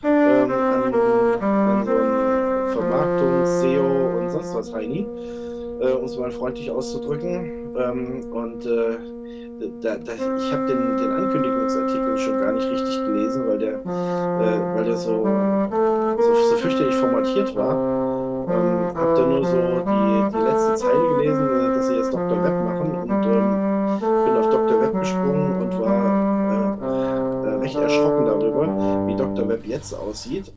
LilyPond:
\new Staff \with { instrumentName = "bassoon" } { \time 4/4 \tempo 4 = 65 d'8 c'8 ais8 g8 c'4 f4~ | f4 ais2.~ | ais2. c'4~ | c'2. f4~ |
f8 g8 a8 ais8 c'4 c4 | f8 e8 f8 g8 a8 b8 c'4 | f4 g4 a4 fis4 | g4 c4 d4 g,4 | }